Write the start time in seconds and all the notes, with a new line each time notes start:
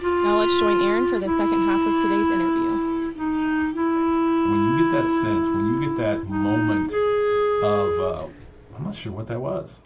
0.00 F4
1.23 E4
3.15 D#4
3.73 E4
6.27 D#4
6.89 G#4